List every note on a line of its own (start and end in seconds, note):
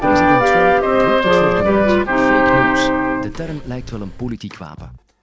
0.00 0.83 B3
0.00 0.40 D4
0.00 0.81 D5
0.00 0.40 G5
0.40 1.22 G4
0.40 0.81 F5
0.81 1.23 C4
0.81 1.63 C5
0.81 1.22 D#5
1.22 1.64 F3
1.22 1.64 G#4
1.22 2.04 D5
1.64 2.05 G3
1.64 1.84 G4
1.64 2.05 B4
1.84 2.05 F4
2.05 3.29 C3
2.05 3.32 D#4
2.05 3.29 G4
2.05 3.29 C5